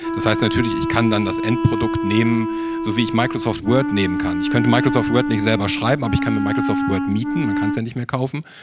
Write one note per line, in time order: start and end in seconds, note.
0.00 3.60 E4
3.61 6.00 D4
6.00 7.20 C#4
7.20 7.77 D4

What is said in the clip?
Das heißt natürlich, ich kann dann das End Endprodukt nehmen, so wie ich Microsoft Word nehmen kann. Ich könnte Microsoft Word nicht selber schreiben, aber ich kann mir Microsoft Word mieten, man kann es ja nicht mehr kaufen